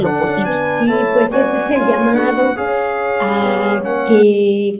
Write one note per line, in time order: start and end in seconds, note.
0.00 0.24 D4
0.00 0.87 D4
0.00 0.42 A4
0.00 0.45 F#5
0.26 0.46 C#4
0.45 0.87 B3
0.45 0.87 B4
0.45 0.86 G#5
0.86 1.29 A3
0.86 1.30 E4
0.86 1.30 C#5
0.86 1.29 A5
1.30 1.71 B3
1.30 1.73 F#4
1.30 1.72 D5
1.30 2.15 G#5
1.71 2.11 C#4
1.71 2.16 F4
1.71 2.14 C#5
2.11 2.54 D4
2.11 2.56 F#4
2.11 2.34 A4
2.11 2.57 F#5
2.34 2.55 B4
2.56 3.41 C#4
2.56 3.82 G#4
2.56 4.23 C#5
2.56 3.83 F5
3.42 3.84 B3
3.82 4.23 A#3
3.82 4.23 C#4
3.82 4.23 F#5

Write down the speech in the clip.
lo posible. Sí, pues ese es el llamado a que